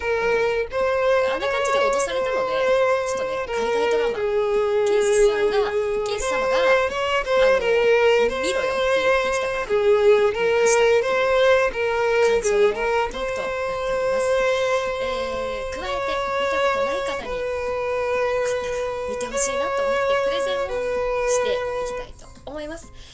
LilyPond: \new Staff \with { instrumentName = "violin" } { \time 4/4 \tempo 4 = 87 ais'4 c''4 cis''4 c''4~ | c''4 ais'4 gis'2~ | gis'4 c''4 cis''8 c''8 ais'4 | c''2 gis'4 ais'4 |
c''4 ais'4 gis'8 ais'8 c''4~ | c''2. cis''4~ | cis''4 b'2. | cis''2 b'2 | }